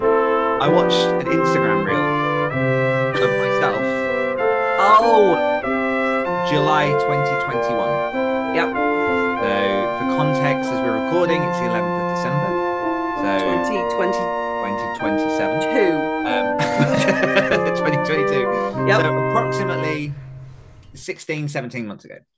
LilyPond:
<<
  \new Staff \with { instrumentName = "trumpet" } { \time 4/4 \tempo 4 = 96 a'4 g'4 c''4 d''4 | e''4 d''4 e''4 f''4 | g''4 e''4 a''4 f''4 | g''2 f''4 g''4~ |
g''2 a''2~ | a''2 ais''2 | g''2~ g''8 f''8 dis''4 | d''2 c''2 | }
  \new Staff \with { instrumentName = "horn" } { \time 4/4 e'4 d'4 g'4 a'8 b'8 | c''4 b'4 c''2 | d''4 c''2. | d''4 c''8 ais'8 a'4 d''4 |
c''1~ | c''4 d''2. | ais'2 d''4. c''8~ | c''4 b'4 g'2 | }
  \new Staff \with { instrumentName = "trombone" } { \time 4/4 c'4 b4 c'4 f'4 | g'2. a'4 | d'4 g'4 f'2~ | f'4 e'4 f'2~ |
f'4 e'4 f'2~ | f'1 | dis'2 d'4 dis'8 g'8 | gis'8 d'8 g'8 f'8 dis'2 | }
  \new Staff \with { instrumentName = "tuba" } { \time 4/4 a4 f4 e4 d4 | c4 g4 c'8 b8 a4 | b4 c'4 f8 g8 a4 | ais4 c'4 d'8 c'8 ais4 |
c'2 f2 | f'8 e'8 d'8 c'8 ais2 | dis'2 b4 c'4 | f4 g4 c2 | }
>>